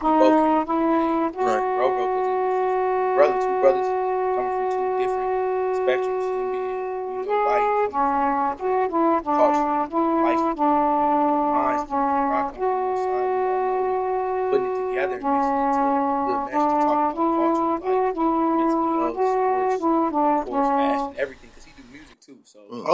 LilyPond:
\new Staff \with { instrumentName = "saxophone" } { \time 4/4 \tempo 4 = 91 dis'4 e'4 fis'2~ | fis'1~ | fis'2. gis'4 | cis'4 fis'8 e'8 d'4 e'4 |
d'2 cis'4 fis'4~ | fis'2. cis'4~ | cis'4 d'4 e'4 fis'8 e'8~ | e'4 fis'4 e'8 d'8 cis'4 | }